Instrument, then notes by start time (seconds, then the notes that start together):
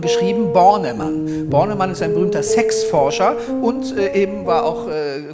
tuba
0.01 A#3
0.97 D#3
1.48 C#3
1.98 G#3
2.45 A3
2.97 A#3
3.46 C4
3.96 C#4
4.44 A#3